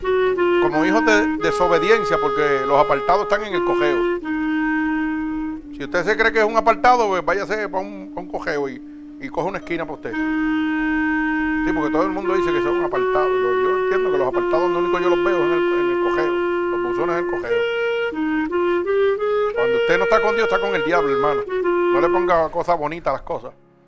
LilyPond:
\new Staff \with { instrumentName = "clarinet" } { \time 4/4 \tempo 4 = 86 fis'8 f'8 dis'4 gis'2~ | gis'4 f'4 dis'2 | d'1~ | d'2~ d'8 dis'4.~ |
dis'4. f'4 fis'4.~ | fis'8 f'2.~ f'8~ | f'4 ais'4 dis'8 f'8 g'8 gis'8 | ais'2 gis'8. fis'16 f'4 | }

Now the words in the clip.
Como hijos de desobediencia, porque los apartados están en el cojeo. Si usted se cree que es un apartado, pues váyase para un, cojeo y, y coge una esquina para usted. Sí, porque todo el mundo dice que son apartados. Yo entiendo que los apartados, lo único yo los veo en el, en el cojeo. Los buzones del cojeo. Cuando usted no está con Dios, está con el diablo, hermano. No le ponga cosas bonitas a las cosas